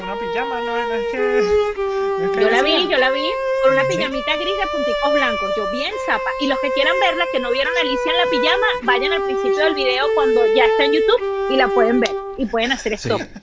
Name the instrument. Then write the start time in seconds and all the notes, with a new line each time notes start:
violin
0.00 A#4
1.16 G#4
1.75 G4
2.96 C5
4.11 D5
5.90 C5
7.64 B4
8.85 G4
10.00 A4
11.18 G4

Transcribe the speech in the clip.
una pijama, no, no es que yo la vi, yo la vi con una pijamita gris de punticos blancos, yo bien zapa. Y los que quieran verla, que no vieron a Alicia en la pijama, vayan al principio del video cuando ya está en YouTube y la pueden ver y pueden hacer esto.